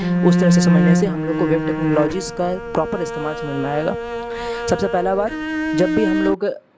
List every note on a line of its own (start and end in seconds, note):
0.00 1.05 F3
1.05 2.10 D#3
2.11 5.27 A#3
5.28 6.33 D#4